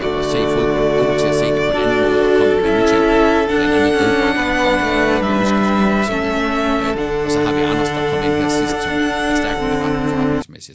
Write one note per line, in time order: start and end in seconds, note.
0.00 1.72 D3
0.00 1.74 A3
0.00 1.73 F#4
0.00 2.61 D5
1.72 2.59 D4
1.72 2.61 F#4
1.72 4.34 A4
2.60 3.47 C#4
2.60 3.47 E4
2.60 3.48 E5
3.47 6.08 D4
3.47 3.93 D4
3.47 5.22 F#5
3.93 4.36 C#4
4.35 4.79 B3
4.35 6.09 B4
4.80 5.21 A3
5.21 6.07 G3
5.21 6.96 E5
6.07 6.94 A3
6.07 6.96 C#4
6.07 10.42 A4
6.94 8.68 D3
6.94 9.58 D4
6.94 10.42 F#5
8.71 9.56 D4
9.56 10.42 D3
9.56 10.42 C4